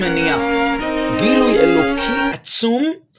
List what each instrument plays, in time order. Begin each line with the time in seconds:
0.00 cello A#3, viola C#4, violin A#4 F#5
0.38 violin F5
0.79 cello C4, viola D#4, violin D#5
1.18 violin G#4
1.55 viola C#4, cello C#4, violin F5
1.95 violin A#4 G5